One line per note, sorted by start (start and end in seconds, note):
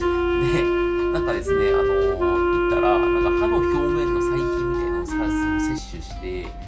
0.00 1.42 F4
1.45 2.17 G4
2.17 5.06 F4
5.06 5.78 D#4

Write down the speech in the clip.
でなんかですねあの行ったらなんか歯の表面の細菌みたいなのをさの摂取して